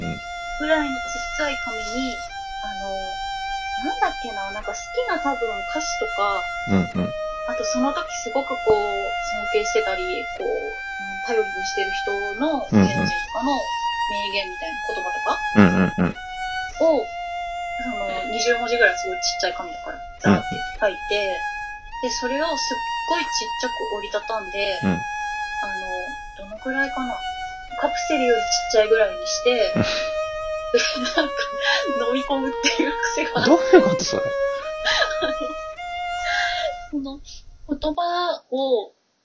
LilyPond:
\new Staff \with { instrumentName = "violin" } { \time 4/4 \tempo 4 = 52 f''2 g''2 | f''2 dis''4 f''4~ | f''4 g''2 gis''8 ais''8~ | ais''8 gis''4. fis''8 f''4.~ |
f''4. fis''8 gis''4 ais''4~ | ais''4 gis''2 fis''4 | f''4 dis''2 cis''4 | ais'4 c''8 cis''8 dis''4 f''4 | }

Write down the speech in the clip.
ん。ぐらいのちっちゃい紙に、あの、なんだっけな、なんか好きな多分歌詞とか、うんうん。あとその時すごくこう、尊敬してたり、こう、うん頼りにしてる人の芸能人とかの名言みたいな言葉とかうんうんうん。を、その20文字ぐらいすごいちっちゃい紙だから、ザーって書いて、で、それをすっごいちっちゃく折りたたんで、うん。あの、どのくらいかな？カプセルよりちっちゃいぐらいにして、で、なんか、飲み込むっていう癖があってどういうことそれ？その言葉を、